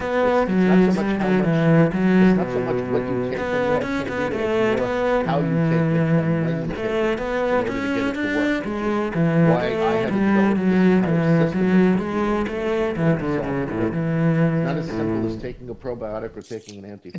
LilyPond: \new Staff \with { instrumentName = "cello" } { \time 4/4 \tempo 4 = 125 b4 fis4 g8 fis8 e4 | fis4 b,2 b4 | cis'8 b8 a4 b4 e4~ | e2 a4 b4 |
cis'4 d'4 gis4 e4 | a4 g4 fis4 e4 | fis4 gis4 a4 e8 d8 | cis8 a,8 e2 a,4 | }